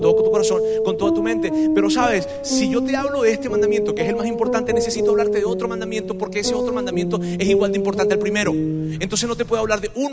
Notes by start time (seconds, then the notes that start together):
0.00 A3
1.02 E4
1.47 D#4
1.99 C#4
2.49 C4
2.98 C#4
3.48 G#3
3.97 A#3
4.43 B3
4.69 A#3
4.95 G#3
5.43 F#3
6.43 B3
6.91 F3
7.45 G3
7.93 G#3
8.42 D#3